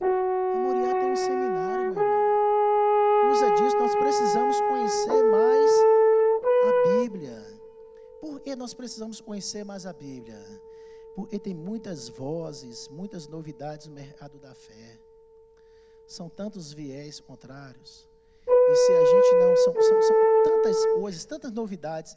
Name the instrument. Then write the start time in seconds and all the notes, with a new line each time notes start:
horn
0.01 F#4
1.96 G#4
5.10 A4
6.43 B4
7.09 A4
18.47 B4
19.75 A4